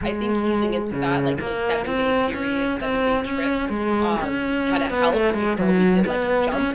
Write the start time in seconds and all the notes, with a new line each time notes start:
0.01 G#3
0.91 C#3
1.40 A#3
1.86 C4
2.33 C#4
2.80 C4
3.24 C#4
3.69 G#3
4.21 C#4
4.90 B3
5.12 A3
5.34 G#3
5.58 F#3
6.06 B3
6.52 C#4